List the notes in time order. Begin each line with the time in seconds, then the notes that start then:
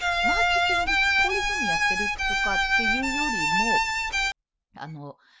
0.00 F5
0.86 G5
1.29 G#5
2.18 G5
3.02 A5
4.12 G5